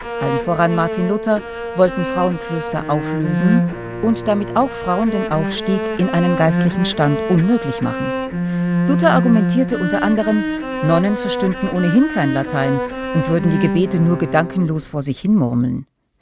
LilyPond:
\new Staff \with { instrumentName = "cello" } { \time 4/4 \tempo 4 = 130 ais4 a2 ais4 | c'4 ais4 dis4 f4 | ais,2 ais4 a8 g8 | a4 c'4 f8 g8 a4 |
ais4 c'4 f2~ | f4 d'4 dis'4 c'4 | b4 c'8 d'8 dis'4 b4 | c'4 g4 c2 | }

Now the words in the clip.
allen voran Martin Luther, wollten Frauenklöster auflösen und damit auch Frauen den Aufstieg in einen geistlichen Stand unmöglich machen. Luther argumentierte unter anderem, Nonnen verstünden ohnehin kein Latein und würden die Gebete nur gedankenlos vor sich hinmurmeln.